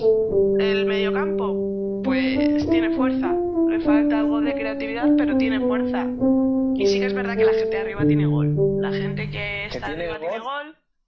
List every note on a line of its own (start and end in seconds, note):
0.00 0.29 A3
0.30 2.04 G3
2.04 2.34 C4
2.34 2.64 D4
2.67 2.96 E4
2.96 3.24 C4
3.24 3.53 F4
3.53 3.82 E4
3.84 4.43 D4
4.43 5.00 C#4
5.00 5.30 D4
5.30 5.59 C4
5.59 6.18 B3
6.20 6.78 C4
6.78 7.36 G3
7.36 7.94 A3
7.99 8.56 D3
8.56 9.14 G3